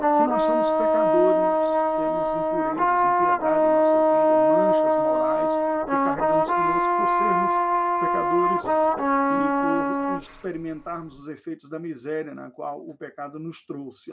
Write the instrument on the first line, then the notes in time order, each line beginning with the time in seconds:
trombone
0.00 D4
0.29 D#4
2.78 F4
3.40 D#4
5.87 C#4
6.19 D#4
6.48 F4
8.66 D#4
8.98 C#4